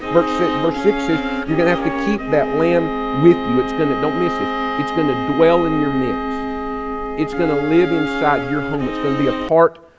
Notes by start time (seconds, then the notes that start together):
0.00 C4 D#4 G#4 D#5
0.72 C#4 F5
1.10 C4
1.45 A#3 C#4 G4 D#5
1.81 C#5
2.17 G#3 C4 G#4 D#5
7.31 C#4 F5
8.79 C4 D#4 D#5